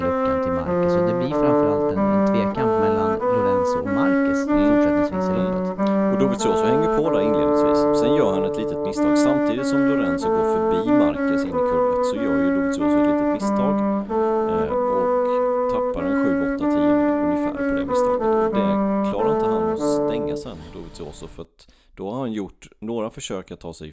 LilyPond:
\new Staff \with { instrumentName = "bassoon" } { \time 4/4 \tempo 4 = 94 c'4 f4 d4 g4 | a4 b4 cis'4 d'4 | fis4 g4 a4 d4~ | d2 d'4 cis'4 |
a4 d'8 cis'8 b4 cis'4 | d'4 g4 a4 b4~ | b4 cis'4 d'4. cis'8 | b8 a8 g4 a4 d4 | }